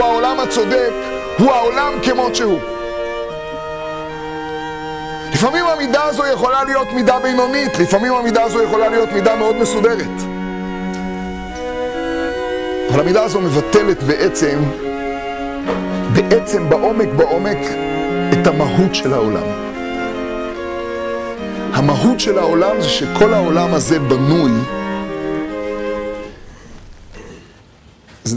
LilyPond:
<<
  \new Staff \with { instrumentName = "violin" } { \time 4/4 \tempo 4 = 73 dis''2. d''4 | dis''4 g''2. | gis''2 f''2 | fis''1~ |
fis''2 f''4 dis''4~ | dis''4 f''2 dis''4 | f''8 dis''8 cis''4 dis''4 c''4 | f''8 dis''8 cis''2 c''4 | }
  \new Staff \with { instrumentName = "violin" } { \time 4/4 ais'4 c''2 ais'4~ | ais'1 | c''2 gis'4 cis''8 b'8 | ais'2 b'2 |
cis''4 gis'2 ais'4 | gis'2.~ gis'8. fis'16 | f'2 dis'2 | gis'8 g'8 f'4 ais'8 g'8 gis'4 | }
  \new Staff \with { instrumentName = "viola" } { \time 4/4 g'2 f'2 | dis'1~ | dis'2 cis'2~ | cis'2 dis'8 e'8 fis'4~ |
fis'8 e'8 dis'4 cis'2 | c'4 cis'2~ cis'8 c'8~ | c'4 ais2 gis8 ais8 | c'4 cis'4 dis'2 | }
  \new Staff \with { instrumentName = "cello" } { \time 4/4 dis'8 d'8 c'8 ais8 a4 ais4 | dis1 | gis2 cis'8 b8 ais8 gis8 | fis2 b8 cis'8 dis'4 |
ais4 c'4 cis'4 fis4 | gis4 cis8 dis8 f8 fis8 gis4 | a4 ais4 g4 gis4 | f4 ais8 gis8 g8 dis8 gis4 | }
>>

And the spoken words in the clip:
העולם הצודק, הוא העולם כמות שהוא. לפעמים המידה הזו יכולה להיות מידה בינונית, לפעמים המידה הזו יכולה להיות מידה מאוד מסודרת. אבל המידה הזו מבטלת בעצם, בעצם בעומק בעומק, את המהות של העולם. המהות של העולם זה שכל העולם הזה בנוי זה